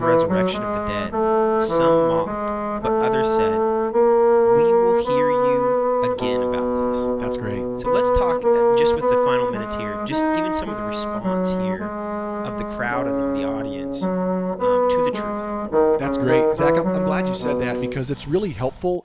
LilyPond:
\new Staff \with { instrumentName = "bassoon" } { \time 4/4 \tempo 4 = 107 e8 fis8 gis4 a4 e4 | gis4 a2 ais4~ | ais4 b2 b,4~ | b,2 b4 ais4 |
b4 gis4 dis'4 gis4 | fis4 gis2 cis4~ | cis4 fis4 b4 gis4 | dis8 cis8 dis8 e8 fis4 b,4 | }